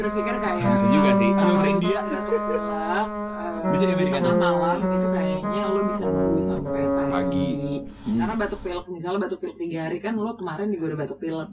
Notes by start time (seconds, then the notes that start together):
0.00 G#3
0.62 G3
1.82 G#3
3.62 F#3
4.19 F3
4.79 F#3
5.41 G#3
5.99 F#2
6.63 C#3